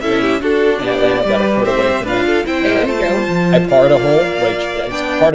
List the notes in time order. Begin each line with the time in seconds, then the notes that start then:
0.00 C#4 E4 A4 E5
0.21 G4
0.41 D4 F#4 A4
0.78 B3 G4 D5
1.22 G3 G4 B4
1.64 C4 C5 E5
2.03 D4 F4 B4 F5
2.26 A4
2.44 C4 E4 C5 G5
2.66 A#3
2.85 A3 F4 A5
3.07 G3
3.28 F3
3.68 A#3 D5 F5
4.89 B3 D4 G5